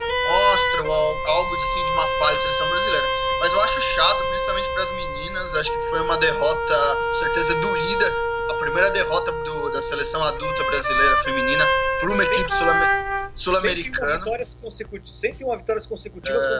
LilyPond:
\new Staff \with { instrumentName = "oboe" } { \time 4/4 \tempo 4 = 144 b'2 c''2~ | c''1~ | c''1~ | c''4. ais'2~ ais'8~ |
ais'1~ | ais'1~ | ais'4 c''4 d''4 c''4~ | c''4 b'4 g'2 | }